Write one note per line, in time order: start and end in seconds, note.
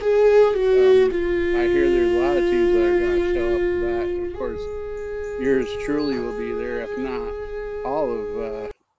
0.00 0.54 G#4
0.54 1.08 F#4
1.11 4.34 F4
4.34 8.70 G#4